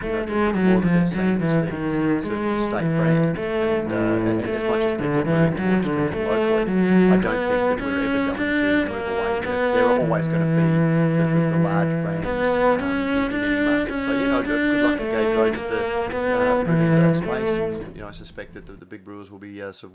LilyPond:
\new Staff \with { instrumentName = "cello" } { \time 4/4 \tempo 4 = 108 a8 gis8 fis8 f8 fis8 e8 dis4 | gis4 e4 a4 a,4 | a4 d8 e8 fis8 d8 a4 | fis4 b4 cis'4 d'4 |
ais4 b4 e2~ | e2 b4 cis'4 | d'4 cis'4 d'4 a4 | ais4 b4 e4 a4 | }